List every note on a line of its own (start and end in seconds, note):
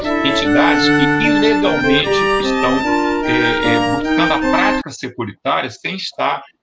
0.00 0.20 D4
0.00 0.42 E4
0.00 1.64 A4
0.00 0.44 E5
0.25 0.42 C#4
0.42 0.80 D4
0.42 2.01 D4
0.42 1.22 F#5
0.80 1.20 D3
1.22 1.63 D4
1.22 1.62 A5
1.62 1.82 A#3
1.62 1.82 A#4
1.62 2.02 G5
1.82 2.02 A3
1.82 2.02 C5
2.01 2.42 G3
2.01 2.81 G4
2.01 2.43 D5
2.01 2.44 A#5
2.42 2.82 C4
2.42 2.83 D#5
2.42 3.22 A5
2.82 3.21 D4
2.82 3.24 F4
2.82 4.42 A#4
3.21 3.61 D#4
3.21 3.61 G5
3.61 4.01 A#3
3.61 4.00 D4
3.61 4.01 A#5
4.00 4.40 D#4
4.00 4.82 D#4
4.00 4.41 G5
4.41 4.82 C4
4.41 4.82 C5
4.41 4.81 A5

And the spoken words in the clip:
entidades que ilegalmente estão é, é, buscando a prática securitária sem estar